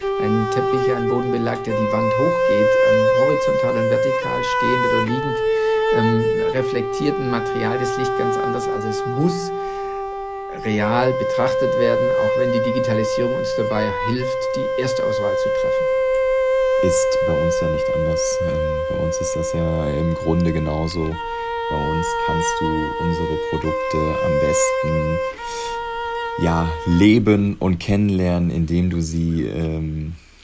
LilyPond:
\new Staff \with { instrumentName = "violin" } { \time 4/4 \tempo 4 = 71 g'2 c''2~ | c''4 b'4 a'4.~ a'16 g'16~ | g'1~ | g'8. c''2.~ c''16~ |
c''16 b'8 c''2.~ c''16~ | c''1~ | c''4 ais'2. | c''2 ais'2 | }